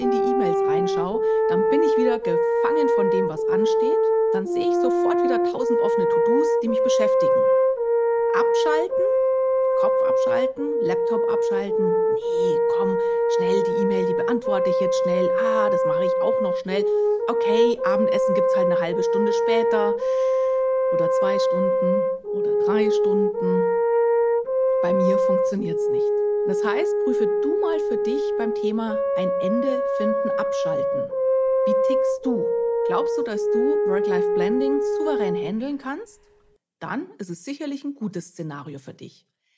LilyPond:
\new Staff \with { instrumentName = "horn" } { \time 4/4 \tempo 4 = 54 g'4 a'4 ais'4 a'4 | f'4 ais'4 c''4 ais'4 | c''4. ais'4 a'8 ais'4~ | ais'4 c''2 gis'8 ais'8 |
c''4 ais'4 c''2 | gis'4 ais'4 c''4 gis'4~ | gis'2 cis''2 | c''4 ais'4 gis'2 | }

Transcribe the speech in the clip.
in die E-Mails reinschaue, dann bin ich wieder gefangen von dem, was ansteht. Dann sehe ich sofort wieder tausend offene To-Dos, die mich beschäftigen. Abschalten, Kopf abschalten, Laptop abschalten. Nee, komm, schnell die E-Mail, die beantworte ich jetzt schnell. Ah, das mache ich auch noch schnell. Okay, Abendessen gibt's halt eine halbe Stunde später oder zwei Stunden oder drei Stunden. Bei mir funktioniert's nicht. Das heißt, prüfe du mal für dich beim Thema ein Ende finden, abschalten. Wie tickst du? Glaubst du, dass du Work-Life-Blending souverän handeln kannst? Dann ist es sicherlich ein gutes Szenario für dich.